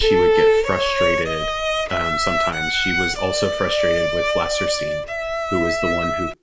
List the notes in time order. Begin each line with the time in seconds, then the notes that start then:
0.01 A4
0.63 C#5
1.25 D#5
1.89 E5
2.52 F#5
3.15 D5
5.07 E5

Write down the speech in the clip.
she would get frustrated. Um, sometimes she was also frustrated with Flasterstein, who was the one who